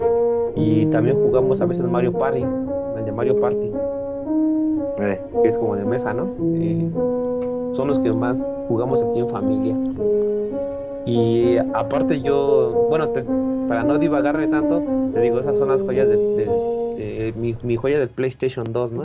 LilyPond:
\new Staff \with { instrumentName = "tuba" } { \time 4/4 \tempo 4 = 113 ais4 dis4 gis8 g8 f4 | ais8 c'8 cis'4 gis4 cis'4 | dis'4 cis'4 ais4 b4 | e4 b4.~ b16 c'4 cis'16~ |
cis'8. ais4 c'4 gis4 cis'16~ | cis'4 ais8 c'8 cis'8 c'8 ais8 a8 | ais4 c'4 d'4 dis'8 d'8 | c'8 ais8 gis8 g8 gis4 ais4 | }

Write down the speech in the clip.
Y también jugamos a veces Mario Party, el de Mario Party. Que es como de mesa, ¿no? son los que más jugamos así en familia. Y aparte yo, bueno, para no divagarme tanto, te digo, esas son las joyas del, de mi, joya del PlayStation 2, ¿no?